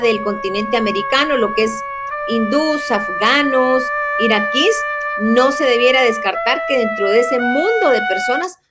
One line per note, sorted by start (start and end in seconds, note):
0.00 2.10 C#5
2.10 6.31 D5
6.33 7.38 E5
7.38 8.42 F#5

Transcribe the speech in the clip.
del continente americano, lo que es hindús, afganos, iraquíes, no se debiera descartar que dentro de ese mundo de personas